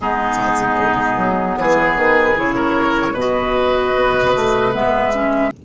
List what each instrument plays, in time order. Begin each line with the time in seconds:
0.00 bassoon G#3, clarinet B3, oboe D#4, flute G#4
1.17 bassoon F#3
1.59 bassoon E3, oboe G#4, flute B4
1.97 bassoon D#3
2.36 bassoon C#3, clarinet E4, flute C#5
2.55 oboe A#4
3.13 bassoon B2, clarinet F#4, oboe B4, flute D#5
3.95 bassoon B3
4.35 bassoon A3
4.72 bassoon G#3, clarinet B3, flute E5
5.13 clarinet C#4